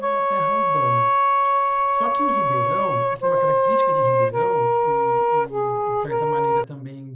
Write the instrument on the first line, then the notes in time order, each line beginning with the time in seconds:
saxophone
0.00 C#5
3.20 C5
4.31 A#4
5.48 G#4
6.07 A#4